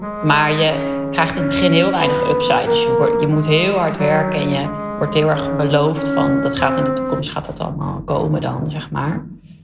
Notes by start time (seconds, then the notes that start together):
0.00 G#3
0.66 C#3
1.33 C#4
1.97 B3
2.65 A#3
3.29 G#3
3.97 F#3
4.62 G#3
5.29 C#3
5.93 C#4
6.56 C4